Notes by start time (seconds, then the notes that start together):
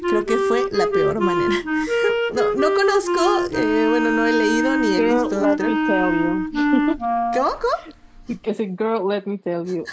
0.00 F4
0.25 G4
0.70 G#4
0.90 G4
1.17 F4
1.62 D#4
1.86 A#4
2.33 G#4
2.56 G4
3.03 F4
3.50 D#4
5.36 D4
5.56 D#4
6.51 D4
6.97 A#3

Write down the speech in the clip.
Creo que fue la peor manera. No, no conozco, eh, bueno, no he leído ni he Girl, visto let me After. tell you. ¿Cómo? Girl, let me tell you.